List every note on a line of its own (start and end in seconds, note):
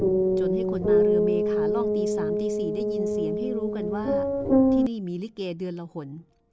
0.00 0.81 F#3
0.83 4.05 G#3
4.05 4.45 C#4
4.49 4.86 C4